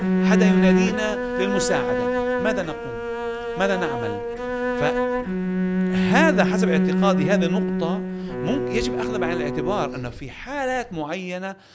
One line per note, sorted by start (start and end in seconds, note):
0.00 0.87 F#3
0.89 2.63 B3
2.64 4.37 A#3
4.37 5.24 B3
5.25 8.28 F#3
8.28 10.02 B2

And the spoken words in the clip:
حدا ينادينا للمساعدة. ماذا نقوم؟ ماذا نعمل؟ ف هذا حسب اعتقادي هذه نقطة ممكن يجب أخذها بعين الاعتبار أنه في حالات معينة